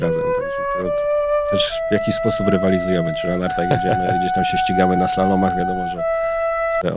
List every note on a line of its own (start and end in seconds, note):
0.00 0.40 B4
0.40 0.83 C#5
0.83 1.68 D5
1.69 3.39 E5
3.39 5.96 F#5
5.96 6.81 E5